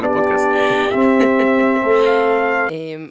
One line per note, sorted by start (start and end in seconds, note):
0.00 0.91 B3
0.00 0.90 D4
0.00 1.81 G4
0.00 0.90 D5
0.90 2.69 C4
0.90 1.82 C4
0.90 2.02 E5
1.81 2.69 A3
1.81 2.69 A4
2.05 2.69 F5